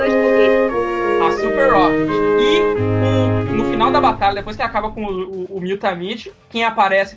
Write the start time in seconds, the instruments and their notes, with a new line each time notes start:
0.00 tuba C4, viola G#4, horn C5, trumpet D#5
0.68 tuba A#3, horn F4, viola A#4, trumpet C#5
1.02 tuba G#3
1.36 tuba G3, viola D#4, horn A#4, trumpet D#5
1.72 tuba D#3
2.07 tuba G#3, horn G#4, trumpet C5
2.74 tuba G#2, viola C4, horn D#4, trumpet G#4
3.46 tuba C#3, viola C#4, horn F4
3.80 viola C4